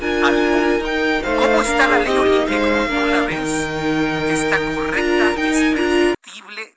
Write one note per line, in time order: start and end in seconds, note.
0.00 0.79 D4
0.00 0.82 F4
0.00 1.23 A#4
0.00 0.82 G#5
0.79 1.20 D#4
0.79 1.64 D#4
0.79 1.23 G5
1.23 1.65 A3
1.23 1.64 C5
1.23 2.05 F5
1.64 2.04 A#3
1.64 2.07 D4
1.64 1.84 A#4
1.87 2.06 G#4
2.04 2.25 C4
2.04 2.90 D#4
2.04 2.47 G4
2.04 2.46 D#5
2.27 2.47 A#3
2.46 2.86 G#3
2.46 2.88 C5
2.46 3.28 F5
2.86 3.27 A#3
2.86 3.28 D4
2.86 6.15 A#4
3.28 4.93 D#3
3.28 4.93 D#4
3.28 4.95 G5
4.93 5.34 D4
4.93 5.36 F4
4.93 5.36 A#5
5.35 5.74 D#4
5.35 5.77 D#4
5.35 5.54 G5
5.54 5.75 G#5
5.74 6.15 D4
5.74 6.15 F4
5.74 6.15 A#5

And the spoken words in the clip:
al mundo. ¿Cómo está la ley Olimpia como tú la ves? ¿Está correcta? ¿Es perfectible?